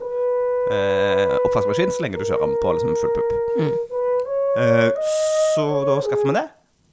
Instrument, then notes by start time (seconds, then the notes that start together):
horn
0.00 B4
2.13 A#4
3.90 B4
4.25 C#5
4.95 D#5
5.68 C#5
6.03 G#4